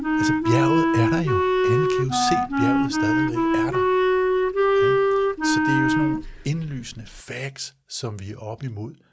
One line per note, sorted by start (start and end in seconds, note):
0.00 0.41 D#4
0.41 1.23 E4
1.24 2.06 F#4
2.06 2.47 B3
2.48 2.89 C#4
2.89 3.30 D#4
3.32 3.69 E4
3.69 4.51 F#4
4.52 5.35 G4
5.37 6.19 D#4